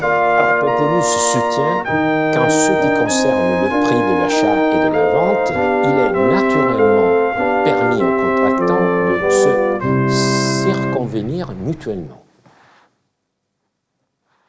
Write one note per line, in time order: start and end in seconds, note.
0.00 1.85 A#3
0.00 1.86 F4
0.00 1.84 D5
0.00 0.62 F5
0.66 1.84 A#5
1.84 2.44 D#3
1.84 3.70 D#4
1.84 3.08 A#4
1.84 3.06 G5
2.44 2.75 D#4
2.78 3.08 D4
3.06 3.69 C4
3.06 3.69 C5
3.06 4.28 G#5
3.69 4.32 D4
3.69 4.30 F4
3.69 4.92 A#4
4.28 5.53 D#4
4.28 4.92 D#4
4.28 4.90 G5
4.92 5.53 A3
4.92 5.53 C5
4.92 6.13 F5
5.53 6.15 B3
5.53 6.12 D4
5.53 6.74 G4
6.12 7.34 C4
6.12 6.74 C4
6.12 6.74 E5
6.74 7.36 A3
6.74 7.36 A4
6.74 7.99 F5
7.36 7.97 B3
7.36 7.98 D4
7.36 8.58 G4
7.98 9.19 C4
7.98 8.57 C4
7.98 8.60 E5
8.57 9.18 F3
8.57 9.19 A4
8.57 9.80 D5
9.19 9.81 G3
9.19 9.78 B3
9.19 9.52 G4
9.52 9.83 F4
9.78 11.05 C3
9.78 11.00 G3
9.78 11.02 C5
9.84 11.07 E4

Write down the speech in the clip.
Alors Pomponius soutient qu'en ce qui concerne le prix de l'achat et de la vente, il est naturellement permis aux contractants de se circonvenir mutuellement.